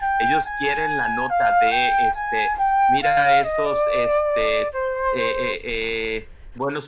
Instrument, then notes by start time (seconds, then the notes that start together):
flute
0.00 G5
0.44 G#5
1.29 F5
1.70 G5
2.14 G#5
2.57 G5
3.01 F5
3.43 D#5
3.64 D5
4.72 C5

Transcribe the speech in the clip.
Ellos quieren la nota de, este, mira esos, este, buenos